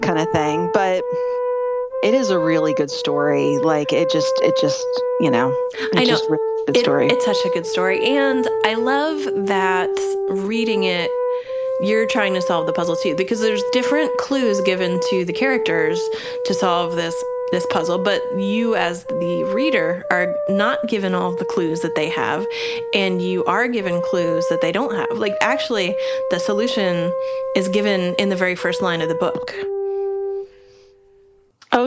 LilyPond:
\new Staff \with { instrumentName = "horn" } { \time 4/4 \tempo 4 = 63 a'4 b'4 c''4 b'4 | c''4 b'4 a'4 b'4 | a'4. g'4. a'8 b'8 | c''2 b'4 c''8 b'8 |
a'4 b'2. | c''4 d''4 ais'2~ | ais'4 c''4 ais'8 dis''8 c''4~ | c''2 b'4 g'4 | }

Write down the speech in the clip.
kind of thing. But it is a really good story. Like it just, it just, you know, I know. Really good it, story. It's such a good story, and I love that reading it. You're trying to solve the puzzle too, because there's different clues given to the characters to solve this this puzzle, but you as the reader are not given all the clues that they have, and you are given clues that they don't have. Like actually, the solution is given in the very first line of the book. Oh,